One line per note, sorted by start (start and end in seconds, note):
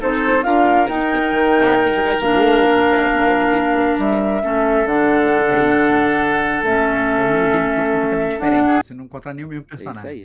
0.00 0.46 C4
0.00 0.43 D#4
0.00 0.44 A4
0.00 0.43 C5
0.43 0.88 D4
0.43 0.87 F4
0.43 4.42 A#4
0.43 0.87 F5
0.88 1.32 D#4
0.88 2.21 D#4
0.88 2.21 G5
1.32 2.20 D#3
2.20 3.96 A#3
2.20 4.41 D4
2.20 3.97 F5
3.98 4.42 G3
3.98 4.87 E5
4.41 4.85 A3
4.41 4.86 C#4
4.41 8.62 A4
4.85 6.61 D3
4.85 6.64 D4
4.85 6.63 F#5
6.62 8.38 A3
6.62 8.39 C#4
6.62 8.39 E5
8.38 8.81 D4
8.38 8.81 F#5
8.66 8.81 G#4